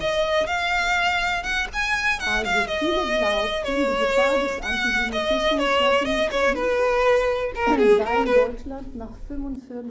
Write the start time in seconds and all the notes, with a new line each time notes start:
0.00 D#5
0.46 F5
1.43 F#5
1.73 G#5
2.19 F#5
2.44 F5
2.67 D#5
3.64 C#5
4.62 F#5
5.12 D#5
5.59 C#5
6.05 D#5
6.31 C#5
6.54 B4
7.55 A#4
7.78 G#4
8.06 A#4
8.25 B4